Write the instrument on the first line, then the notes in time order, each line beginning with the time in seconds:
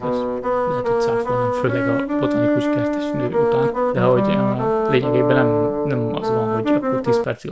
bassoon
0.00 B2
0.42 B3
0.83 A#3
1.24 B3
1.67 C#4
2.07 D4
3.31 A#3
3.73 B3
3.95 F#3
4.14 G3
4.57 A3
5.00 D3
6.20 A3
6.64 D4
6.81 C4
7.04 A#3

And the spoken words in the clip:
ez lehet, hogy cáfolnám, főleg a botanikus kertes nő után, de hogy a lényegében nem, nem az van, hogy akkor 10 percig